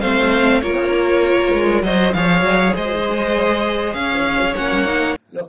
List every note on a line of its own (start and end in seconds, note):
0.00 0.62 A3
0.00 0.62 C4
0.00 0.61 C5
0.00 0.61 F5
0.61 1.53 A#3
0.61 1.83 F4
0.61 1.84 A#4
0.61 1.82 C#5
1.53 1.83 G#3
1.82 2.13 F#3
1.82 2.14 F#4
1.82 2.15 C5
1.82 2.13 D#5
2.13 2.41 F3
2.13 4.56 G#4
2.13 2.74 C#5
2.13 2.73 F5
2.41 2.72 F#3
2.74 3.94 G#3
2.74 3.96 C5
2.74 3.93 D#5
3.93 4.54 C#4
3.93 5.16 C#5
3.93 4.54 F5
4.55 5.16 A#3
4.55 4.85 C#4
4.55 5.16 F#5
4.85 5.15 D#4